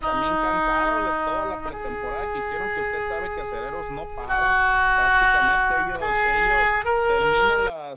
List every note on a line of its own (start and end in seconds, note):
0.01 1.71 D#4
1.71 4.27 G#4
4.27 5.98 F#4
6.00 6.85 G#4
6.85 7.70 A#4